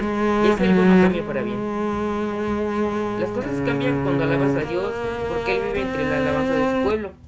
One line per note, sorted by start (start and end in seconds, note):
0.00 0.58 G#3
0.58 1.10 F#3
1.10 3.41 G#3
3.45 4.60 C#3
4.63 5.75 A#3
5.75 6.90 C4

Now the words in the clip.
Ve si algo no cambia para bien. Las cosas cambian cuando alabas a Dios porque Él vive entre la alabanza de su pueblo.